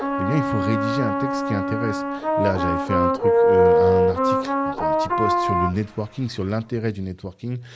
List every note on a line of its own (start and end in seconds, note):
0.00 2.22 C#4
2.22 2.54 D#4
2.56 2.87 C#4
2.87 3.19 C4
3.19 4.14 A#3
4.14 4.44 C4
4.44 4.76 C#4
4.80 5.09 D#4
5.09 5.73 F4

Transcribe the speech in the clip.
eh bien, il faut rédiger un texte qui intéresse. Là, j'avais fait un truc, euh, un article, enfin un petit post sur le networking, sur l'intérêt du networking,